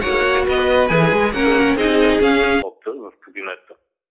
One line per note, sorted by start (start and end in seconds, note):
0.00 0.47 A#3
0.00 0.89 F#4
0.00 0.44 C#5
0.00 0.44 F#5
0.44 0.90 B3
0.44 1.32 B4
0.44 0.87 D#5
0.87 1.11 E3
0.87 1.33 G#4
0.87 1.31 G#5
1.11 1.33 G#3
1.32 1.75 A#3
1.32 1.77 C#4
1.32 1.76 A#4
1.32 1.76 F#5
1.75 2.19 C4
1.75 2.20 D#4
1.75 2.62 G#4
1.75 2.21 D#5
2.20 2.62 C#4
2.20 2.62 F5